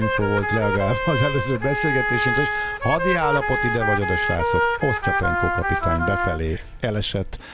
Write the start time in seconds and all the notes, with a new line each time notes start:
0.00 C5
0.21 A#4
0.41 G#4
0.60 A#4
0.78 C5
1.60 G#4
2.80 C#5
2.98 C5
3.20 A#4
3.39 G#4
3.79 G4
4.01 G#4
4.37 A#4
4.80 G#4
5.02 G4
5.21 F4
5.61 G4
5.80 E4
5.98 F4